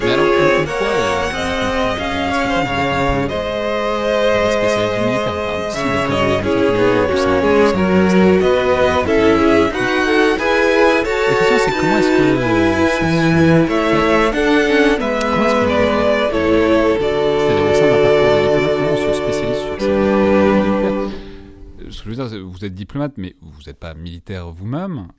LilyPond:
<<
  \new Staff \with { instrumentName = "violin" } { \time 4/4 \tempo 4 = 91 cis''4 fis''2 f''4~ | f''4 dis''2.~ | dis''8. e''8 dis''8 cis''2~ cis''16~ | cis''8. dis''4 e''4 fis''4 gis''16~ |
gis''8. a''2 gis''4~ gis''16~ | gis''8. e''4 fis''4 e''4 d''16~ | d''8. cis''4 d''2~ d''16~ | d''2 b'2 | }
  \new Staff \with { instrumentName = "violin" } { \time 4/4 gis'4 cis''4 dis''4. cis''16 c''16 | cis''4 c''2.~ | c''8. cis''4 gis'4 fis'8 gis'8 ais'16~ | ais'8. b'4 a'8 gis'8 fis'4 b'16~ |
b'8. cis''4 b'2~ b'16~ | b'8. cis''4 a'4 b'4~ b'16~ | b'8. a'2.~ a'16~ | a'2 g'2 | }
  \new Staff \with { instrumentName = "viola" } { \time 4/4 f'4 ais'4 gis'2~ | gis'1~ | gis'4~ gis'16 fis'8 e'8 dis'8 cis'4 fis'16~ | fis'4.~ fis'16 e'4 b'8 a'8 gis'16~ |
gis'8. a'4 fis'4 e'4~ e'16~ | e'4.~ e'16 d'8 cis'8 b4~ b16~ | b8. e'4 fis'2~ fis'16~ | fis'2 d'2 | }
  \new Staff \with { instrumentName = "cello" } { \time 4/4 cis'8 c'8 ais4 c'4 cis'4 | cis4 gis2.~ | gis8. cis4 cis'8 b8 ais8 gis8 fis16~ | fis8. b4 cis'4 dis'4 e'16~ |
e'8. fis'4 dis'4 e'4 e16~ | e8. a4 d'4 gis4~ gis16~ | gis8. a4 d2~ d16~ | d2 g2 | }
>>